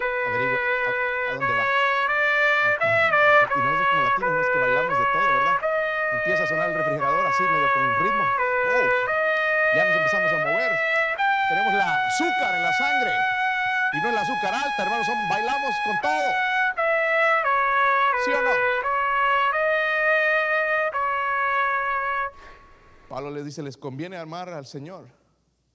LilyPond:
\new Staff \with { instrumentName = "trumpet" } { \time 4/4 \tempo 4 = 86 b'2 cis''4 d''4 | e''8 d''8 cis''4 b'4 cis''4 | dis''2 cis''2 | b'4 dis''2 e''4 |
g''4 fis''2. | gis''2. fis''4 | e''4 cis''4 b'4 cis''4 | dis''2 cis''2 | }